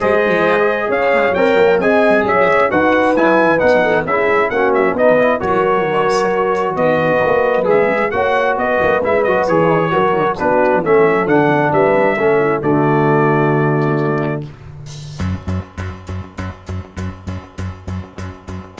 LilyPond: <<
  \new Staff \with { instrumentName = "trumpet" } { \time 4/4 \tempo 4 = 133 dis''2 f''4 g''4 | gis''4 e''4 fis''4 gis''4 | fis''4 e''4 fis''8 e''8 dis''4 | cis''2. dis''4~ |
dis''4 e''4 fis''4 dis''4 | e''8 dis''8 cis''2 b'4 | e''4 fis''4 e''2 | d''1 | }
  \new Staff \with { instrumentName = "horn" } { \time 4/4 c''2 cis''2 | dis''4 cis''4 b'2~ | b'8 a'8 gis'4 fis'4 b'4 | ais'2. b'4~ |
b'2 cis''4 b'4~ | b'2 ais'4 fis'4 | a'2 b'4 a'8 e'8 | fis'1 | }
  \new Staff \with { instrumentName = "trombone" } { \time 4/4 gis'2. ais'4 | gis'2 fis'4 e'4 | dis'4 e'4 cis'4 dis'8 e'8 | fis'1~ |
fis'4 gis'4 fis'2 | e'8 fis'8 gis'4 fis'4 d'4 | cis'4 d'2 cis'4 | a1 | }
  \new Staff \with { instrumentName = "tuba" } { \time 4/4 gis2 cis'4 c'8 ais8 | c'4 cis'4 dis'4 e'4 | b4 cis'4 ais4 b4 | fis2. b4 |
ais4 gis4 ais4 b8 ais8 | gis8 fis8 e4 fis4 b4 | a4 d4 g4 a4 | d1 | }
>>